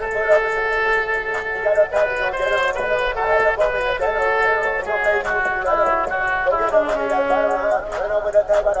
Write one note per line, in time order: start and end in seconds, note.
0.00 1.89 A4
1.91 2.32 B4
2.32 2.73 C5
2.74 3.15 B4
3.15 3.57 A4
3.59 4.00 B4
4.00 4.84 A4
4.84 5.24 G#4
5.24 5.65 F#4
5.65 6.07 E4
6.09 6.50 F#4
6.50 6.71 E4
6.71 6.92 D4
6.92 7.76 C#4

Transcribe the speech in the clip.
just put up with some G's. He got a pack, we gon' get him. I had a bomb in a denim. They gon' play you if you let them. Go get the money, that's bottom line. Run over the pack about